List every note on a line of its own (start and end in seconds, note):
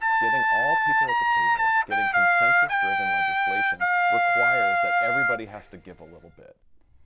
0.00 1.08 A5
1.08 1.57 A#5
1.57 1.84 A5
1.90 2.13 G5
2.13 2.67 F5
2.69 3.77 G5
3.79 5.42 F5